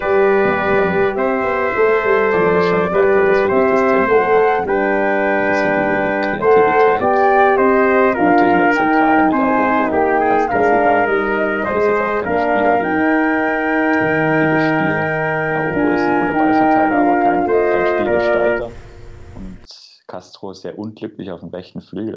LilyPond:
<<
  \new Staff \with { instrumentName = "flute" } { \time 4/4 \tempo 4 = 103 d''2 e''2 | d''2 e''4 fis''4 | g''2. fis''4 | g''4 dis''4 f''4 g''4 |
gis''4 g''4 f''4 dis''4~ | dis''4 f''4 g''2~ | g''2. gis''4 | g''4 f''4 dis''4 d''4 | }
  \new Staff \with { instrumentName = "trumpet" } { \time 4/4 b'2 c''2~ | c''4 b'4 c''2 | b'2. c''4 | d''4 c''4 ais'2 |
c''4 g'8 gis'8 ais'2 | c''4 ais'2.~ | ais'1~ | ais'2 c''4 ais'4 | }
  \new Staff \with { instrumentName = "horn" } { \time 4/4 g'2. a'4~ | a'4 g'2 a'4 | d'2. a'4 | g'2 f'4 dis'4~ |
dis'2 d'4 dis'4 | gis'4 d'4 dis'2~ | dis'2. f'4 | dis'4 f'2. | }
  \new Staff \with { instrumentName = "tuba" } { \time 4/4 g2 c'8 b8 a8 g8 | f4 g4 c'4 a4 | g2. a4 | b4 c'4 d'4 dis'4 |
c'4 ais4 gis4 g4 | gis4 ais4 dis'2 | dis2. d'4 | dis'4 d'4 a4 ais4 | }
>>